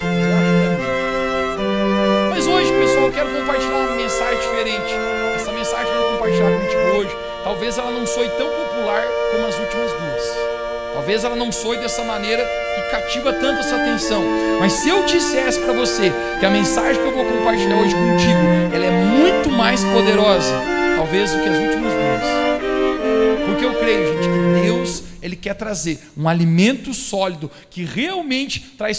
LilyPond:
<<
  \new Staff \with { instrumentName = "violin" } { \time 4/4 \tempo 4 = 77 f''4 e''4 d''4 c''4 | e''2 f''4 d''4 | c''4 d''2.~ | d''2. f''4~ |
f''4 g''4 a''2 | g''2 a''2 | f''4 ais''4 a''4 g''4 | f''4 dis''4 d''4 c''4 | }
  \new Staff \with { instrumentName = "violin" } { \time 4/4 c''2 b'4 g'4 | c''2. ais'4 | a'8 c''8 ais'2.~ | ais'2. d''4~ |
d''2 cis''4 d''4~ | d''4 c''4. ais'8 c''4 | ais'8 c''8 d''4 dis''8 f''8 ais'4 | c''8 d''8 g'8 a'8 ais'2 | }
  \new Staff \with { instrumentName = "viola" } { \time 4/4 a'4 g'2 e'4 | g'2 f'2~ | f'1~ | f'1~ |
f'4 e'8 d'8 e'4 f'4~ | f'4 e'4 f'4. dis'8 | d'4 g'4. f'8 dis'4~ | dis'8 d'8 dis'8 c'8 d'8 dis'8 f'4 | }
  \new Staff \with { instrumentName = "cello" } { \time 4/4 f4 c'4 g4 c4 | c'4 ais4 a4 ais4 | f8 a8 ais2.~ | ais1~ |
ais2 a4 d'4 | ais4 c'8 ais8 a8 g8 f4 | ais8 a8 g4 c'8 d'8 dis'4 | a8 b8 c'8 a8 ais4 f4 | }
>>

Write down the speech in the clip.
mas eu acho que é amém. Mas hoje, pessoal, eu quero compartilhar uma mensagem diferente. Essa mensagem que eu vou compartilhar contigo hoje, talvez ela não soe tão popular como as últimas duas. Talvez ela não soe dessa maneira que cativa tanto a sua atenção. Mas se eu dissesse para você que a mensagem que eu vou compartilhar hoje contigo, ela é muito mais poderosa, talvez do que as últimas duas. Porque eu creio, gente, que Deus, ele quer trazer um alimento sólido que realmente traz